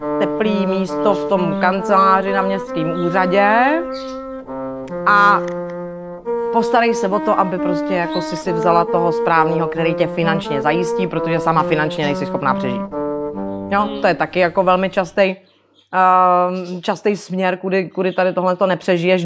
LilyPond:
\new Staff \with { instrumentName = "bassoon" } { \time 4/4 \tempo 4 = 135 d4 fis4 d4 g4 | a4 b4 c'2~ | c'2 c4 f4~ | f2 ais2 |
dis'4 d'4 dis'4 a4 | ais4 dis4 f4 g8 a8 | ais4 e4 f4 fis4 | g4 d4 g,4 cis4 | }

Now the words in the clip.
teplý místo v tom kanceláři na městském úřadě a postarej se o to, aby prostě jako si si vzala toho správného, který tě finančně zajistí, protože sama finančně nejsi schopná přežít. Jo, Hmm. to je taky jako velmi častý, uh, častý směr, kudy, kudy tady tohle to nepřežiješ,